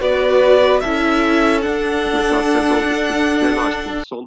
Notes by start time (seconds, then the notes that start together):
0.00 B3 F#4 B4 D5
0.80 C#4 E4 A4 E5
1.61 D4 F#5